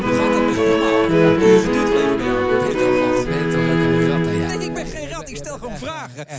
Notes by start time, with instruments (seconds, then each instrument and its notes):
0.00 cello G#3, viola B3, violin E4 B4
0.55 viola A3, cello A3, violin C#5
1.08 cello E3, viola G#3, violin B4
1.36 cello F#3, viola A3, violin A4
1.63 cello G#3, viola B3, violin G#4
1.91 cello A3, viola C#4
2.18 viola B3, cello B3, violin F#4
2.47 viola A3
2.63 viola G#3
2.71 cello B2, viola F#3, violin D#4 B4
3.00 viola B3
3.25 cello E3, violin E4 G#4